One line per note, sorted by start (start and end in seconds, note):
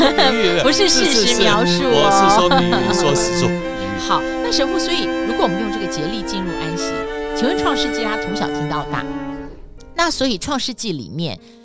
0.00 0.59 D4
0.00 0.61 D4
0.00 0.60 A4
0.00 0.60 F5
0.59 0.89 C4
0.59 1.21 E4
0.59 6.16 C5
0.59 1.20 G5
0.92 1.22 A#3
1.21 1.52 A3
1.21 2.12 F4
1.21 1.81 A5
1.53 1.81 F3
1.81 2.41 C4
1.81 2.40 G5
2.12 2.40 E4
2.40 2.73 F3
2.40 3.60 F4
2.40 3.60 A5
2.73 3.03 G3
3.03 3.29 A3
3.29 3.59 F3
3.60 6.45 C4
3.60 7.05 E4
3.60 6.45 G5
6.21 6.47 A#4
6.45 7.05 C#4
6.45 9.47 A4
6.45 6.75 A5
6.79 7.06 E5
7.05 8.25 D4
7.05 8.88 D4
7.05 9.46 F#5
8.30 9.50 D3
8.88 9.48 C#4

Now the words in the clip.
比喻 不是事实描述哦，我是说比喻，说是说比喻。好，那神父，所以如果我们用这个竭力进入安息，请问创世纪他从小听到大，那所以创世纪里面。